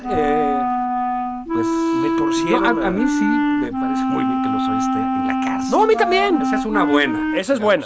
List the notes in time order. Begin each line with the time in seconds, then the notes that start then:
0.00 B3
1.45 E4
2.94 D4
3.69 C4
5.91 A#3
6.28 C4
6.69 D4
7.01 D#4